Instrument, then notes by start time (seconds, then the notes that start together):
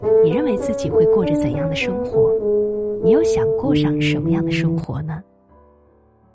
tuba
0.02 A3
0.29 B3
0.59 C#4
0.92 A3
1.22 D4
1.53 C#4
1.80 B3
2.12 A3
2.39 G#3
3.02 A3
3.64 D3
4.22 E3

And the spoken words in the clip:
你认为自己会过着怎样的生活？你又想过上什么样的生活呢？